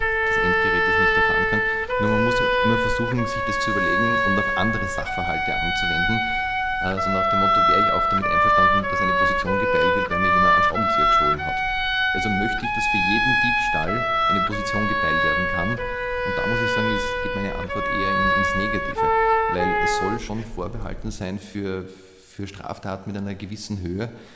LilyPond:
\new Staff \with { instrumentName = "oboe" } { \time 4/4 \tempo 4 = 95 a'2. b'4~ | b'4 cis''2. | fis''2. e''4~ | e''4 d''4 cis''4 b'4 |
d''4 e''4 fis''2 | gis''2 e''4 cis''4~ | cis''4 b'2. | cis''2 a'4 gis'4 | }